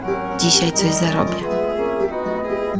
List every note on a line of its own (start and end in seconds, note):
0.00 0.72 F#3
0.00 0.70 C#4
0.00 1.39 A#4
0.00 0.69 F#5
0.72 1.42 G3
0.72 1.06 D#4
0.72 1.41 D#5
1.06 1.40 C#4
1.39 1.76 G#3
1.39 1.75 B3
1.39 2.08 G#4
1.39 2.12 E5
1.76 2.10 A#3
1.76 2.09 C#4
2.09 2.75 B3
2.09 2.43 D#4
2.09 2.43 F#4
2.09 2.75 D#5
2.43 2.75 E4
2.43 2.75 G#4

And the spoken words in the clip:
dzisiaj coś zarobię.